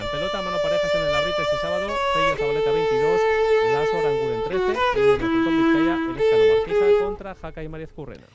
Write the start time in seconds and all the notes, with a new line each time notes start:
0.00 D5
1.88 C#5
2.37 A4
4.52 F#4
4.74 B4
4.95 G#4
5.21 E4
6.17 A4
6.68 G#4